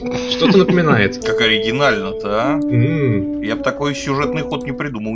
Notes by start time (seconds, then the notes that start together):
0.00 B3
1.20 A3
2.41 D4
3.56 C#4
4.22 B3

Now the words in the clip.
Что-то напоминает. Как оригинально-то, а? Я бы такой сюжетный ход не придумал